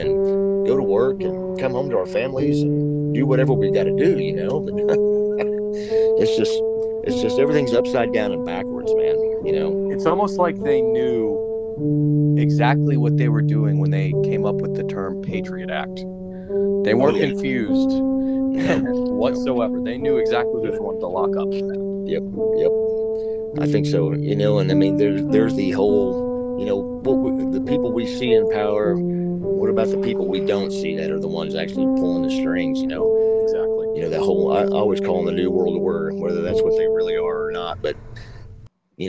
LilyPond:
\new Staff \with { instrumentName = "tuba" } { \time 4/4 \tempo 4 = 51 g4 fis4 d4 g4 | gis4 a4 b4. a8 | g4 a4 d2 | g4 fis4 g4 c'4 |
b4 a4 g4 a4 | d4 d'8 c'8 b4 c'8 b8 | a8 f8 g2 c'4 | a4 g2 a4 | }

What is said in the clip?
and go to work and come home to our families and do whatever we got to do you know but it's just it's just everything's upside down and backwards man you know it's almost like they knew exactly what they were doing when they came up with the term patriot act they oh, weren't oh, yeah. confused no. whatsoever no. they knew exactly who they wanted to lock up that yep yep I think so. You know, and I mean, there's there's the whole, you know, what we, the people we see in power. What about the people we don't see that are the ones actually pulling the strings? You know, exactly. You know, that whole I, I always call them the new world order, whether that's what they really are or not. But you